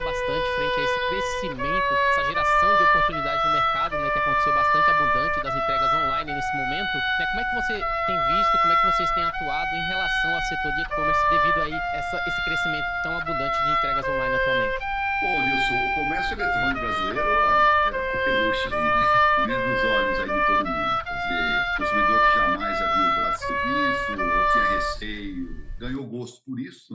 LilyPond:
\new Staff \with { instrumentName = "oboe" } { \time 4/4 \tempo 4 = 77 b'2 cis''4 d''4 | e''4 d''2 e''4 | fis''2 e''2 | fis''2 d''4 f''4~ |
f''4 e''4 c''4 g''4~ | g''4 f''8 dis''8 d''4 c''4 | d''4 c''4 d''8 e''8 f''4 | d''4 e''4 cis''4 d''4 | }